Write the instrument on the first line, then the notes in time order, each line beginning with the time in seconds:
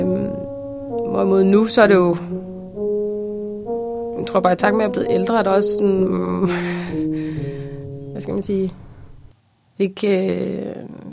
tuba
0.00 C#4
0.90 A#3
1.83 F3
2.29 F#3
2.74 G#3
3.65 A#3
4.59 B3
5.04 A#3
5.48 G#3
5.97 F#3
6.42 F3
6.89 D#3
7.36 C#3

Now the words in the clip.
Øhm, hvorimod nu, så er det jo, jeg tror bare, i takt med at jeg er blevet ældre, er der også sådan, mm, hvad skal man sige, ikke, øh,